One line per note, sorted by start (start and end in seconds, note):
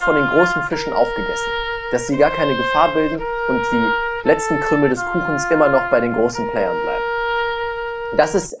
0.00 0.70 F4
0.71 2.12 A#4
2.12 3.18 C5
3.19 4.24 A#4
4.24 4.94 A4
4.95 6.33 F4
6.33 8.45 A#4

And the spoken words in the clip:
von den großen Fischen aufgegessen. Dass sie gar keine Gefahr bilden und die letzten Krümel des Kuchens immer noch bei den großen Playern bleiben. Das ist